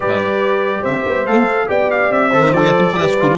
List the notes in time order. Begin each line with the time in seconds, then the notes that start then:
0.00 G3 G4 B4 D5
0.81 C4 C5 E5
1.05 B3
1.26 A3 A4 F5
1.67 B3 G4 D5 G5
1.90 F5
2.10 C4 E5
2.29 A4 C5
2.41 A#4
2.52 F3 A4 D5
2.94 G3 G4 B4
3.19 F4